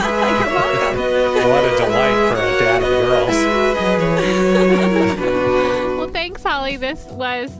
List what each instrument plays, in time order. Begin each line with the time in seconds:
0.00 cello G#3, viola G#4, violin B4 E5
0.46 cello A#3, viola F#4, violin C#5
0.94 cello B3, violin B4 D#5
1.64 cello A#3
1.86 cello G#3, violin E5
1.92 viola G#4
2.33 cello A#3, viola F#4, violin C#5 F#5
2.79 cello B3, violin B4 D#5
3.03 cello A#3
3.27 cello G#3, viola E4, violin E5
3.50 viola F#4
3.74 cello F#3, viola G#4, violin D#5
3.98 cello E3, violin C#5
4.21 cello F#3, viola F#4
4.70 violin A#4
4.90 viola E4
5.15 cello B2, viola D4, violin F#4 B4